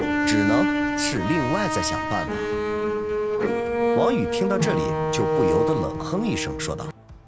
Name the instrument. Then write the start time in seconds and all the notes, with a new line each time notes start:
double bass
0.00 D4
1.16 D#4
2.28 G#3
3.46 A#3
4.60 D#3